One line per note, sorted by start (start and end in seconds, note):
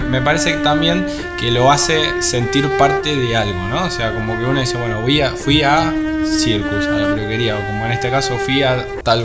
0.00 1.18 D4
1.21 2.40 F4
2.40 3.00 G4
3.00 5.40 F4
5.42 6.60 D#4
6.60 7.17 D4
7.17 8.97 G4